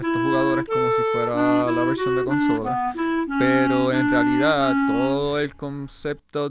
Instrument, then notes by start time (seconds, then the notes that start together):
clarinet
0.00 E4
0.67 A4
1.33 D4
1.64 E4
1.96 F#4
2.26 D4
2.62 B3
2.94 E4
3.26 C#4
3.90 D4
4.55 C#4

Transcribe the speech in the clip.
estos jugadores como si fuera la versión de consola. Pero en realidad todo el concepto